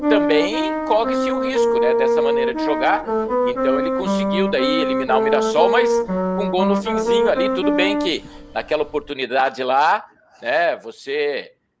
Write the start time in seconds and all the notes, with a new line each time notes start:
0.00 D4
0.50 D#4
1.02 C4
1.53 A#3
2.53 D#4
3.06 A3
3.27 B3
3.55 C4
4.03 G3
4.57 C4
5.06 A3
5.54 A#3
6.07 F#3
6.56 G3
6.84 A3
7.04 A#3
7.34 C4
7.60 D4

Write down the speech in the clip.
Também corre-se o risco né, dessa maneira de jogar. Então ele conseguiu daí eliminar o Mirassol, mas com gol no finzinho ali, tudo bem que naquela oportunidade lá, né, você